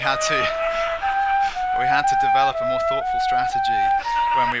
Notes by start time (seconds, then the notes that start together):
0.00 D#5
0.48 E5
1.00 G5
1.53 F#5
2.02 G5
2.52 E5
3.00 F#5
3.51 G5
4.03 A#5